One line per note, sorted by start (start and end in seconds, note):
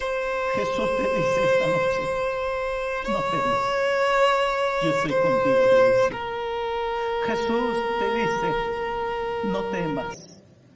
0.00 3.05 C5
3.05 5.08 C#5
5.08 6.10 C5
6.12 10.14 A#4